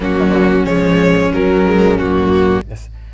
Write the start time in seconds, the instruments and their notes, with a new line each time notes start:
0.00 cello F#3, viola A#3, violin C#4 F#4
0.64 cello F3, viola G#3, violin C#5
1.32 viola F#3, cello F#3, violin A#4
1.65 viola G#3
1.98 cello F#2, viola A#3, violin F#4